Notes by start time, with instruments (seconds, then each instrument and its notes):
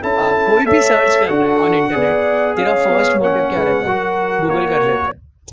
0.00 tuba C#4, trombone E4, horn A4, trumpet A5
0.65 tuba A3, trombone A4, horn C#5, trumpet E5
1.26 tuba D4, trombone F#4, horn A4, trumpet F#5
1.91 tuba B3, trombone G#4, horn D5
2.56 tuba C#4, horn C#5, trumpet F5
2.88 tuba B3
3.19 tuba A#3, trombone C#4, trumpet F#5
3.51 tuba G#3, horn B4
3.83 tuba F#3, trombone F#4, horn A#4
4.47 tuba A#3, trumpet C#5